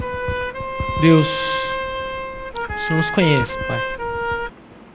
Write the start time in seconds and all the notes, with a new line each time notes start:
0.00 B4
0.53 C5
2.53 A#4
2.68 G#4
3.20 A#4
3.48 C5
3.98 A#4